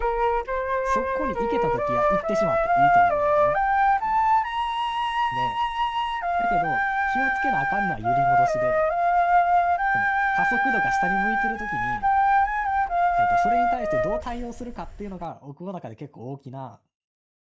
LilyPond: \new Staff \with { instrumentName = "flute" } { \time 4/4 \tempo 4 = 135 ais'4 c''2 ais'4 | d''4 e''4 f''4 d''4 | g''4 a''4 ais''2~ | ais''2 f''4 g''4~ |
g''2 f''4 dis''4 | f''2 g''2~ | g''2 gis''4 g''4 | gis''8 g''8 f''2 dis''4 | }